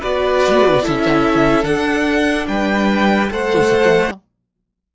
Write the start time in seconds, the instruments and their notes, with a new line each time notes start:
0.00 cello B3, viola F#4, violin B4 D5
0.82 cello C#4, viola E4, violin A4 E5
1.64 viola D4, cello D4, violin F#5
2.47 cello G3, violin B4 G5
3.29 cello A3, viola A4, violin C5 F#5